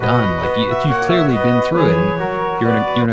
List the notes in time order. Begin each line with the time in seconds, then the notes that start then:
0.00 B2 F#4 B4 D#5
0.44 B3
0.69 E5
0.86 A#3 C#5 F#5
1.08 E5
1.30 B3 B4 D#5
1.74 E3 G#4 C#5
2.18 F#3 F#4 A#4
2.63 B3 B4 D5